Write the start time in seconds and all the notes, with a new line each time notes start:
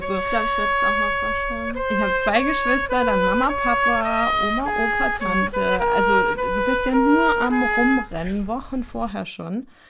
0.00 C#5
1.74 C5
2.32 C#5
2.89 B4
3.47 C#5
4.04 D#5
4.65 G#4
5.19 C#5
5.52 B4
5.79 A#4
6.36 B4
6.92 A#4
7.50 G#4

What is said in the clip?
So. Ich glaube, ich werde es auch mal vorschlagen. Ich habe zwei Geschwister, dann Mama, Papa, Oma, Opa, Tante. Mhm. Also du bist ja nur am Rumrennen, Wochen vorher schon.